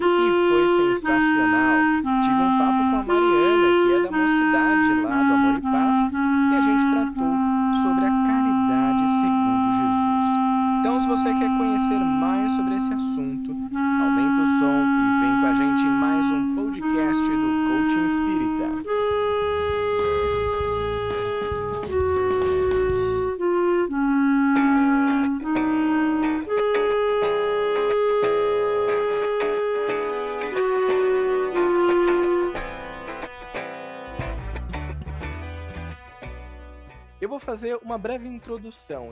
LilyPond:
\new Staff \with { instrumentName = "clarinet" } { \time 4/4 \tempo 4 = 59 f'4 dis'4 c'4 f'4 | dis'4 cis'8 c'8 cis'4 c'4~ | c'1~ | c'4. cis'2~ cis'8~ |
cis'8 dis'2 gis'4.~ | gis'4. fis'4. f'8 cis'8~ | cis'4 dis'4 gis'2~ | gis'2 fis'4 f'4 | }